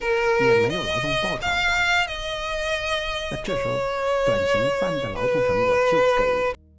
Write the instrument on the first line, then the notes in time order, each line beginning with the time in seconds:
violin
0.01 A#4
0.69 D#5
1.41 F5
2.07 D#5
3.47 C#5
5.15 B4